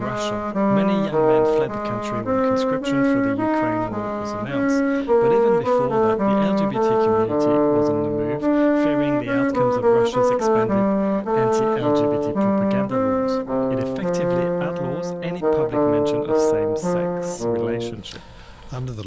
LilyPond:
\new Staff \with { instrumentName = "bassoon" } { \time 4/4 \tempo 4 = 107 gis4 g4 dis4 gis4 | c'4 cis'4 dis'4 gis4 | cis'4 ais4 b8 a8 g4 | a4 d2 d'4~ |
d'8 cis'8 b8 ais8 b8 a8 g4 | a4 d4 g4 c'4 | c4 f2~ f8 dis8 | d4 dis4 f4 ais,4 | }